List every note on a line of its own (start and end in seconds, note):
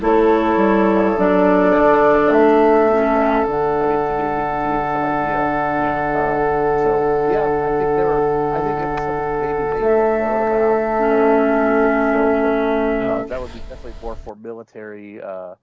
0.00 0.56 A3
0.00 1.15 E4
0.00 13.29 A4
0.00 1.18 C#5
0.56 1.13 G3
1.17 1.75 F#3
1.17 2.90 D4
1.17 2.31 D5
1.78 2.29 D3
2.29 3.44 A3
2.29 3.44 E5
2.91 3.46 C#4
3.44 9.79 D3
3.44 10.96 D4
3.44 9.78 F#5
9.79 13.25 A3
9.79 13.28 E5
10.98 13.28 C#4